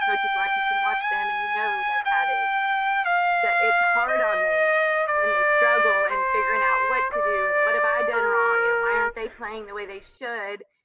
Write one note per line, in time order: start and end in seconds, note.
0.00 1.01 G5
1.01 2.03 G#5
2.04 3.05 G5
3.05 4.06 F5
4.07 5.07 D#5
5.07 6.08 D5
6.09 7.11 C5
7.11 8.12 D5
8.12 9.14 A#4